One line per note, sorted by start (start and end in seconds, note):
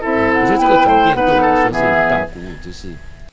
0.00 0.61 C4
0.00 1.14 E4
0.00 0.56 A4
0.00 0.32 E5
0.32 0.58 F#5
0.58 0.84 B3
0.58 0.87 B4
0.58 1.14 G5
0.84 1.12 A3
0.84 1.15 C5
1.13 1.69 B3
1.13 1.68 D#4
1.13 1.41 B4
1.13 1.70 F#5
1.41 1.70 A4
1.68 2.26 E3
1.68 2.24 B3
1.68 2.29 G#4
1.68 2.27 E5